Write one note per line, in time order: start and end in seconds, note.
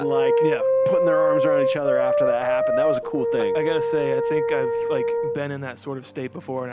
0.00 0.58 A#4
0.58 1.78 C5
1.83 2.41 D5
2.41 3.01 D#5
3.02 5.42 A#4